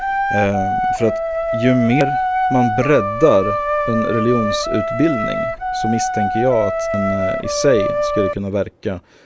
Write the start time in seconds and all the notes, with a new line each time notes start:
0.00 G5
0.51 F#5
0.97 E5
1.89 F#5
2.80 D5
4.63 E5
5.58 F#5
6.49 E5
7.42 D5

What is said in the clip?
Eh, för att ju mer man breddar en religionsutbildning så misstänker jag att den eh, i sig skulle kunna verka